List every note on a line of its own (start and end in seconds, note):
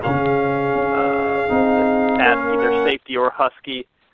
0.00 0.75 C#3
0.00 1.48 C#4
0.00 2.20 G#4
0.00 2.58 F5
0.75 1.48 C#4
1.48 2.22 C4
1.48 2.21 D#4
2.22 2.92 A#3
2.22 2.92 C#4
2.22 2.92 A#4
2.58 2.92 F#5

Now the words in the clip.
them uh, at either safety or Husky.